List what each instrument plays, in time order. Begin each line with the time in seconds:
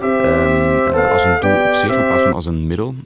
0.00 tuba C4, trombone G4, horn C5, trumpet E5
0.92 tuba B3, trombone A4, trumpet F5
1.06 tuba A3
1.40 tuba B3, trombone G4, horn D5, trumpet G5
1.88 tuba C4, horn C5, trumpet E5